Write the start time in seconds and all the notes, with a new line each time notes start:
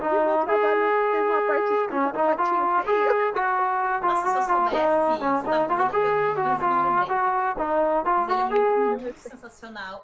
0.00 D#4
0.47 G#4
1.90 C#4
2.14 D#4
2.38 F4
2.86 G#4
3.34 F#4
4.02 F4
4.24 F#4
4.48 F4
4.73 D#4
5.19 C#4
5.46 D#4
5.69 F4
5.78 F#4
5.92 G#4
6.36 F#4
6.60 F4
7.08 F#4
7.58 D#4
8.05 F4
8.28 F#4
8.50 G#4